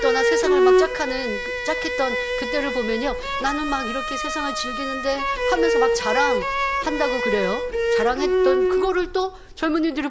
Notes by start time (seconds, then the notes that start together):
0.00 A#4
0.43 F#4
0.86 B4
3.22 C#5
3.44 D#5
5.18 C#5
5.36 B4
5.56 A#4
5.99 B4
6.41 C#5
6.85 B4
7.72 A#4
8.16 F#4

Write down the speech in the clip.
떠나 세상을 막 짝하는, 짝했던 그때를 보면요. 나는 막 이렇게 세상을 즐기는데 하면서 막 자랑한다고 그래요. 자랑했던 그거를 또 젊은이들이